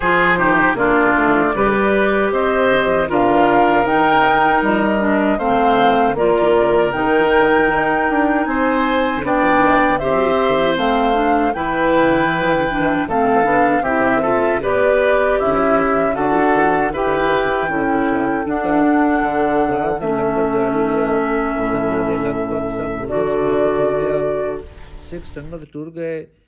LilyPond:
<<
  \new Staff \with { instrumentName = "flute" } { \time 4/4 \tempo 4 = 78 c''4 d''2 dis''4 | f''4 g''4 dis''4 f''4 | d''4 g''2 gis''4 | g''4 e''4 f''4 g''4~ |
g''4 f''4 e''4 d''4 | e''4 fis''4 g''2 | fis''2 e''2~ | e''2 d''2 | }
  \new Staff \with { instrumentName = "oboe" } { \time 4/4 gis'8 g'8 f'4 b'4 c''4 | ais'2. c''4 | ais'2. c''4 | d''4 c''2 b'4~ |
b'4 a'4 g'8 a'8 b'4 | e'4 a'4 b'4 a'4~ | a'1~ | a'1 | }
  \new Staff \with { instrumentName = "clarinet" } { \time 4/4 f'8 dis'8 d'4 g'2 | f'4 dis'4. d'8 c'4 | f'4 dis'2. | d'4 g'4 c'8 d'8 e'4~ |
e'8 d'8 c'8 d'8 e'8 f'8 g'4~ | g'4 fis'4 g'4 e'4 | d'2 cis'2~ | cis'2 fis'2 | }
  \new Staff \with { instrumentName = "bassoon" } { \time 4/4 f4 ais8 a8 g4 c'4 | d'4 dis'4 g4 a4 | ais4 dis4 dis'8 d'8 c'4 | b4 c'4 a4 e4~ |
e4 a8 b8 c'4 b4 | cis'4 d'4 e'4 cis'4 | d'4 d4 a2 | a,2 d2 | }
>>